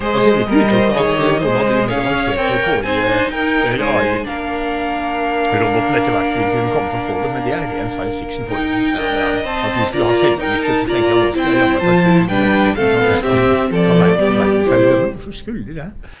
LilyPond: <<
  \new Staff \with { instrumentName = "violin" } { \time 4/4 \tempo 4 = 127 dis''1 | f''4 g''4 gis''4 g''4 | gis''4 f''2.~ | f''1~ |
f''2 g''2 | a''4 ais''4 g''8 a''8 ais''4 | g''4 a''4 g''4 f''4 | e''4 d''2 c''4 | }
  \new Staff \with { instrumentName = "violin" } { \time 4/4 c''4 ais'8 c''8 cis''4 c''4 | cis''2 c''4 ais'4 | c''4 ais'2.~ | ais'1~ |
ais'2. dis''4~ | dis''4 d''4 ais'4 d''4 | c''2 b'4 a'4 | g'4 a'4 g'2 | }
  \new Staff \with { instrumentName = "viola" } { \time 4/4 gis'4 ais'4 gis'8 g'8 gis'4~ | gis'4 ais'4 dis'2~ | dis'4 d'2.~ | d'1~ |
d'2 dis'4 ais'4 | c''4 f'4 dis'4 f'4 | e'4 f'8 e'8 d'4 c'4~ | c'4. b16 a16 b4 e'4 | }
  \new Staff \with { instrumentName = "cello" } { \time 4/4 gis4 g4 dis4 gis4 | cis'4 c'8 ais8 c'8 d'8 dis'4 | gis4 ais2.~ | ais1~ |
ais2 dis'4 d'4 | c'4 ais4 dis'4 ais4 | c'4 f4 g4 a8 b8 | c'4 f4 g4 c4 | }
>>